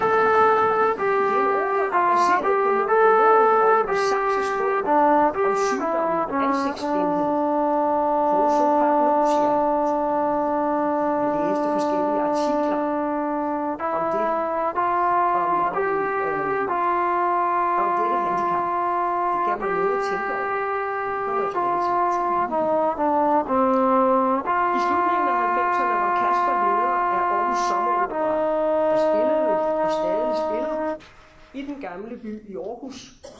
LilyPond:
\new Staff \with { instrumentName = "trombone" } { \time 4/4 \tempo 4 = 62 a'4 g'4 f'8 g'8 a'4 | g'4 d'8 g'8 e'8 cis'8 d'4~ | d'1~ | d'2~ d'16 e'4 f'8.~ |
f'16 g'4 f'2~ f'8.~ | f'16 g'2 f'4 dis'8 d'16~ | d'16 c'4 f'2~ f'8.~ | f'4 dis'2. | }